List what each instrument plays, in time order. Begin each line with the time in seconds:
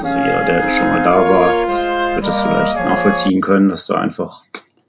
0.00 bassoon C#4, clarinet C#4, oboe G#4, flute F5
0.57 bassoon C4, clarinet D#4
1.11 bassoon A#3, clarinet F4, oboe C#5
1.67 bassoon G#3, oboe C5
2.19 bassoon G3, clarinet A#3, oboe A#4, flute D#5
2.75 bassoon F3, oboe G#4, flute C#5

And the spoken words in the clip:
Also jeder, der schon mal da war, wird das vielleicht nachvollziehen können, dass da einfach